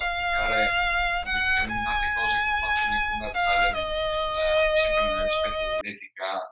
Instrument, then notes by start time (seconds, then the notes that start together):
violin
0.00 F5
1.25 F#5
1.69 G#5
3.34 F5
3.73 D#5